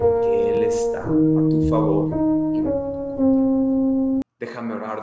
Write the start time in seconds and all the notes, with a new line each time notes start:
0.00 A#3
1.05 D#3
2.11 D#4
2.65 C#4
3.17 C4